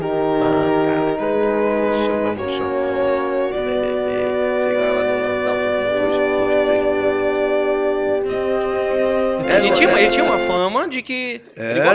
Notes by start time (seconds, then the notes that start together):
0.00 D#3 D#4 G4 A#4
1.18 G#3 G#4 B4
2.35 A#3 C#4 F#4 C#5
3.51 B3 D5
5.88 D4 G4
8.23 C4 D#5
9.42 A3 F4 F5